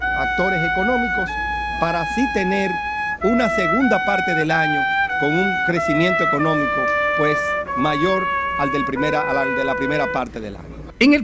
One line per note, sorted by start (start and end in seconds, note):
0.00 1.26 F#5
1.26 3.18 G#5
3.20 3.80 E5
3.80 4.44 F#5
4.48 5.08 G5
5.08 5.72 F#5
5.75 6.38 E5
6.38 7.66 D5
7.66 8.94 C#5
8.95 10.23 B4